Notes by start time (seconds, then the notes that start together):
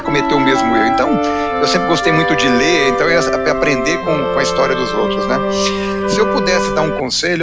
0.00 C#4 E4 E5 A5
0.54 G5
1.02 D4 A4 D5 F5
1.50 C4
2.02 B3 G4
3.02 C4 E5
3.52 C5
4.01 F3 A4 D5
5.00 G3 G4
6.02 B4